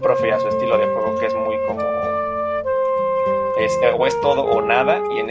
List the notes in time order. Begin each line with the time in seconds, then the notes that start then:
0.00 C5
1.75 D5
2.63 C5
3.95 A#4
4.40 G#4